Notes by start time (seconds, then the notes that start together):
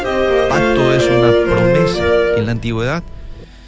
0.00 C4 G4 C5 D#5
0.26 A#3
0.50 A3 F4 F5
0.76 D#5
0.98 A#3 D5
1.21 A#4
1.45 F3 C5
1.71 A4
1.94 A#3 A#4 D5